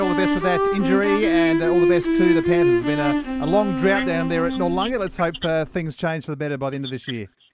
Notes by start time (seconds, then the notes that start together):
0.00 D4
0.40 G4
0.79 C4
1.03 D4
1.21 E4
1.62 F4
2.04 E4
2.44 F4
2.82 D4
3.24 C4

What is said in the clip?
All the best with that injury and uh, all the best to the Panthers. It's been a, a long drought down there at Noarlunga. Let's hope uh, things change for the better by the end of this year.